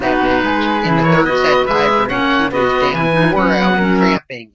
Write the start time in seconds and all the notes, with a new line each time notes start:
0.00 B3 D#4 F#4 B4
0.43 G#3 G#4
0.84 E3 E4
1.02 A#4 C#5
1.21 B3 F#4 B4 D#5
1.66 G#3 G#4 E5
2.08 A#3 C#4 C#5 F#5
2.51 B3 F#4 B4 D#5
2.93 E3 E4 G#5
3.13 D#4
3.34 F#3 C#4 F#5
3.59 B3
3.76 C#4 A#4
3.99 E5